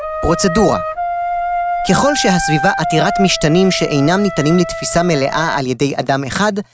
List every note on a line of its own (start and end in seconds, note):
0.00 0.94 D#5
0.95 1.87 F5
1.87 2.81 G5
2.81 3.27 F5
3.27 5.62 E5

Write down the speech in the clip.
פרוצדורה. ככל שהסביבה עתירת משתנים שאינם ניתנים לתפיסה מלאה על ידי אדם אחד,